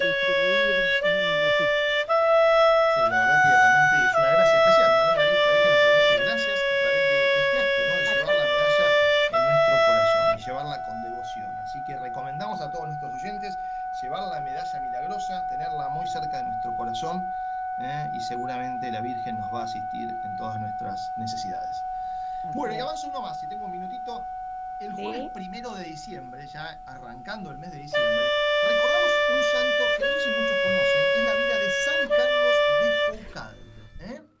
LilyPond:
\new Staff \with { instrumentName = "clarinet" } { \time 4/4 \tempo 4 = 58 cis''4 d''4 e''4 fis''4 | e''4 d''4 cis''2 | d''4 e''4 fis''2~ | fis''1~ |
fis''1~ | fis''1~ | fis''2. d''4~ | d''4 cis''2 d''4 | }